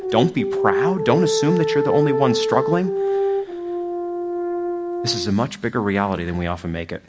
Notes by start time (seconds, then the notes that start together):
0.00 F#4
0.36 G4
0.95 A4
2.83 G4
3.47 F4